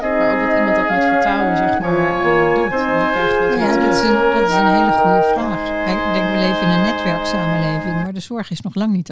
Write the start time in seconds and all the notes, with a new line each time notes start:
0.00 C4 D#4 G#4 D#5
0.88 C#4 F5
1.37 D#4 F#5
1.79 F3 F4 C#5 G#5
2.23 A#3
2.70 C4 D#4 C5
3.13 F4 G#4
3.59 C#4 F4 A#4
4.03 A#3 C#4
4.46 D#4 G5
4.95 D#3
5.36 G#3 C5 G#5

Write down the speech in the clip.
maar ook dat iemand dat met vertrouwen zeg maar eh, doet. En hoe krijg je dat Nou weer ja, terug? dat is, een, dat is een hele goede vraag. Kijk, ik denk we leven in een netwerksamenleving, maar de zorg is nog lang niet